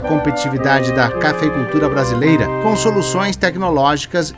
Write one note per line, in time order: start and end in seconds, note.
0.00 0.56 B3
0.00 0.57 D4
0.00 0.55 D5
0.00 0.26 G5
0.26 0.54 F5
0.55 1.13 C4
0.55 1.12 G4
0.55 1.66 C5
0.55 1.08 D#5
1.08 1.65 F3
1.08 1.66 G#4
1.08 2.19 D5
1.65 2.20 G3
1.65 1.94 G4
1.65 2.22 B4
1.94 2.22 F4
2.20 3.31 C3
2.20 3.35 D#4
2.20 3.34 G4
2.20 3.35 C5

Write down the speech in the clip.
competitividade da cafeicultura brasileira, com soluções tecnológicas